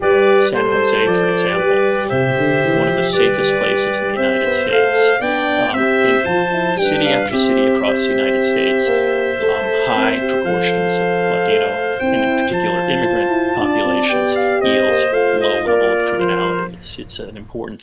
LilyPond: <<
  \new Staff \with { instrumentName = "trumpet" } { \time 4/4 \tempo 4 = 115 d''4 c''4 d''2 | e''2 d''2 | e''4 f''4 g''4 e''4 | a''4 g''8 f''8 e''2~ |
e''1 | f''2. g''4 | a''2. g''8 f''8 | dis''4 f''8 dis''8 d''4 c''4 | }
  \new Staff \with { instrumentName = "clarinet" } { \time 4/4 b'4 c''2 b'4 | c''2 b'2 | c''2 d''4 c''4~ | c''4 b'4 g'4 c''4~ |
c''1~ | c''1~ | c''2 d''2 | c''2 ais'2 | }
  \new Staff \with { instrumentName = "horn" } { \time 4/4 g'4 a'2 g'4~ | g'1~ | g'4 a'4 d'4 g'4 | f'8 e'8 d'4 c'4 g'4~ |
g'2 a'4 ais'8 g'8 | a'2. e'4 | f'2. g'4~ | g'4 f'2. | }
  \new Staff \with { instrumentName = "tuba" } { \time 4/4 g2 f4 g4 | c8 d8 e8 f8 g2 | c'8 b8 a4 b4 c'4 | f4 g4 c'2~ |
c'4 ais4 a4 c'4 | f2 a4 c'4 | f4 f'8 e'8 d'8 c'8 b4 | c'8 ais8 a4 ais4 f4 | }
>>